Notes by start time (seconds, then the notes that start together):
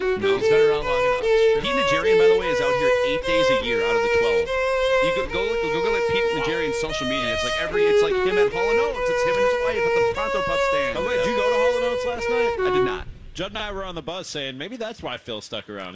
0.00 F#4
0.21 G4
0.40 A4
0.81 B4
1.21 A4
1.63 C#5
2.02 A4
2.40 B4
3.22 C5
3.64 A#4
4.45 C5
5.29 A#4
6.88 D#5
7.72 G#4
8.10 F#4
8.30 G#4
8.50 A#4
8.94 B4
9.73 A#4
10.14 C#5
10.94 B4
12.18 A#4
12.57 F#4